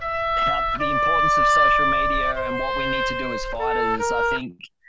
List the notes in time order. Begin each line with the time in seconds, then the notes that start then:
0.00 E5
0.79 D5
2.35 C5
3.59 A4
3.98 A#4